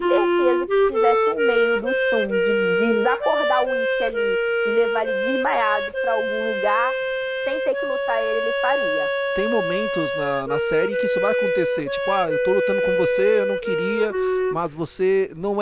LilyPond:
\new Staff \with { instrumentName = "clarinet" } { \time 4/4 \tempo 4 = 132 f'4. g'8 a'4 ais'4 | c''4 ais'2 d''4 | c''4 ais'2 c''4 | cis''4 c''2.~ |
c''4 cis''2.~ | cis''2. ais'4 | b'2 cis''4 b'4~ | b'2 ais'4 fis'4 | }